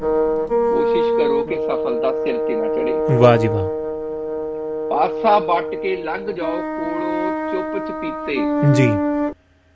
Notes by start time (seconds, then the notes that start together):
0.00 D#3
0.48 A#3
1.44 D#3
6.39 D#4
8.33 D4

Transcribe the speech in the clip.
ਕੋਸ਼ਿਸ਼ ਕਰੋ ਕਿ ਸਫਲਤਾ ਸਿਰ ਤੇ ਨਾ ਚੜੇ ਵਾਹ ਜੀ ਵਾਹ। ਪਾਸਾ ਵੱਟ ਕੇ ਲੰਘ ਜਾਓ ਕੋਲੋਂ ਚੁੱਪ ਚਪੀਤੇ ਜੀ।